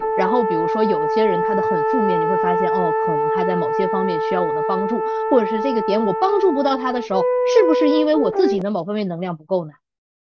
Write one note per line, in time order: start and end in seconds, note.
0.00 7.10 A4
7.11 8.09 B4
8.13 8.34 A4
8.34 8.58 G4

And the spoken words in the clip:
然后比如说有些人他的很负面，你会发现哦，可能他在某些方面需要我的帮助，或者是这个点我帮助不到他的时候，是不是因为我自己的某方面能量不够呢？